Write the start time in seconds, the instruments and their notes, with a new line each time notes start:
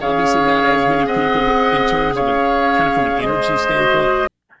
0.00 bassoon C#4, clarinet G#4, oboe C#5, flute F5
1.06 bassoon C4, oboe D#5, flute F#5
2.13 bassoon C#4, oboe C#5, flute F5
3.20 bassoon G#3, oboe C5, flute D#5
3.74 clarinet F#4